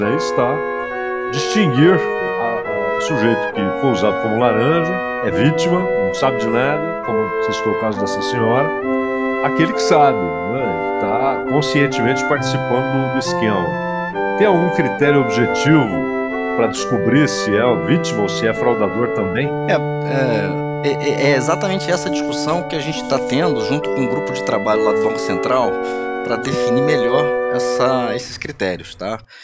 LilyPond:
<<
  \new Staff \with { instrumentName = "trumpet" } { \time 4/4 \tempo 4 = 68 cis''2 dis''4 e''8 gis''8 | fis''4 dis''4 e''2 | c''4 d''4 e''4 f''4~ | f''4 e''8 f''8 g''4 a''4 |
g''4 f''4 e''4 d''4 | e''2 fis''2~ | fis''2. e''4~ | e''4 fis''4 d''2 | }
  \new Staff \with { instrumentName = "horn" } { \time 4/4 gis'4 fis'4 ais'4 b'4 | cis''4 b'2. | a'4 g'2 a'4 | g'2 c''2 |
b'4 a'4 g'8 a'8 b'4~ | b'4 a'2.~ | a'2 b'2 | a'8 g'8 fis'2. | }
  \new Staff \with { instrumentName = "trombone" } { \time 4/4 f'4 fis'2 e'8 dis'8 | cis'4 fis'4 b4 e'4~ | e'4 d'4 c'2 | d'4 c'8 d'8 e'4 f'8 e'8 |
d'4 c'8 d'8 e'8 fis'8 g'4~ | g'4 cis'4 d'2~ | d'1 | cis'2 b2 | }
  \new Staff \with { instrumentName = "tuba" } { \time 4/4 b4. ais8 gis8 fis8 gis4 | ais4 b4 e8 fis8 gis4 | a4 b4 c'4 a4 | b4 c'4 c4 f4 |
g4 a8 b8 c'4 g4 | e4 a4 d2~ | d4 d'8 cis'8 b8 a8 g4 | a4 ais4 b2 | }
>>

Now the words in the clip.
aí está distinguir a, a, o sujeito que foi usado como laranja, é vítima, não sabe de nada, como se estou o caso dessa senhora, aquele que sabe, né? ele está conscientemente participando do, do esquema. Tem algum critério objetivo para descobrir se é vítima ou se é fraudador também? É, é é, é, é exatamente essa discussão que a gente está tendo junto com o um grupo de trabalho lá do Banco Central para definir melhor essa, esses critérios, tá?